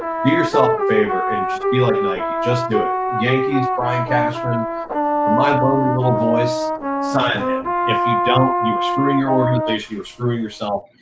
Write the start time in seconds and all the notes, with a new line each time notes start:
0.00 E4
0.52 A4
0.78 G4
1.08 F#4
1.61 G4
2.17 E4
2.72 F#4
3.26 G4
3.53 F#4
3.80 E4
4.07 D4
4.33 E4
4.93 D4
6.00 D#4
6.80 C#4
7.38 C4
7.64 F4
9.25 D#4